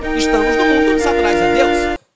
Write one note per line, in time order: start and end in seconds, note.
0.00 0.98 D#4
0.00 0.99 D#4
0.00 1.96 A#4
0.00 0.99 G5
0.99 1.96 D4
0.99 1.96 F4
0.99 1.96 F5